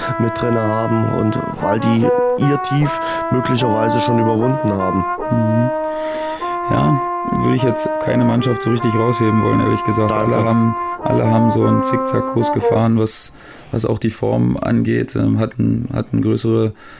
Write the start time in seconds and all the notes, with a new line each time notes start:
0.00 E4
1.60 D4
1.77 C#4
2.00 B3
2.40 F#4
2.83 E4
3.59 D4
4.40 D#4
4.79 F4
5.20 D#4
6.40 F4
7.57 D#4
8.38 G4
8.79 F4
11.01 D#4
11.21 D4
11.59 C4
12.38 D4
12.61 A#3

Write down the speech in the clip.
mit drin haben und weil die ihr Tief möglicherweise schon überwunden haben. Mhm. Ja, würde ich jetzt keine Mannschaft so richtig rausheben wollen, ehrlich gesagt. Alle haben, alle haben so einen Zickzackkurs gefahren, was, was auch die Form angeht, ähm, hatten, hatten größere